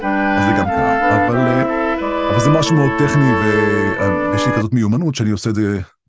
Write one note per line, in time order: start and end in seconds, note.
0.00 0.67 G3
0.00 0.67 D4
0.00 0.66 B4
0.00 0.64 G5
0.64 0.99 C4
0.64 1.31 A4
0.64 1.30 F5
0.70 0.99 A3
0.99 1.30 B3
0.99 1.32 D4
1.30 1.95 C4
1.30 3.98 E4
1.30 1.64 G4
1.30 1.99 E5
1.68 1.96 A4
1.96 2.64 G#3
1.96 2.62 B4
1.96 2.64 D5
2.64 3.95 A3
2.64 4.29 A4
2.64 3.96 C#5
3.95 4.61 B3
3.95 4.62 D4
3.95 4.62 D5
4.31 4.62 G#4